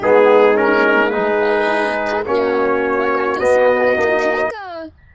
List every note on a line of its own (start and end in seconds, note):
0.00 2.26 G#3
0.00 0.54 B3
0.00 1.12 D#4
0.00 0.56 G#4
0.54 1.11 C#4
0.54 1.09 A#4
1.09 2.25 D#4
1.09 2.25 G#4
1.09 2.23 B4
2.26 3.39 A#3
2.26 3.39 C#4
2.26 4.51 F#4
2.26 3.39 C#5
3.39 3.95 B3
3.39 3.96 B3
3.39 4.51 D#5
3.96 4.51 A#3
3.96 4.51 D#4